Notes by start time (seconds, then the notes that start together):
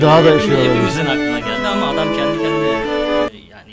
0.00 D4 F#4 A4 D5
0.46 C#4 E4 E5
0.94 D4 F#5
1.40 G#3 B3 B4 E5
1.90 E4 D5
2.36 A3 A4 C#5
2.82 B3 D4 D5
3.06 G#4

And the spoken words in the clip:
Daha da Hepimiz- şey olabilir. hepimizin aklına geldi ama adam kendi kendine e, yani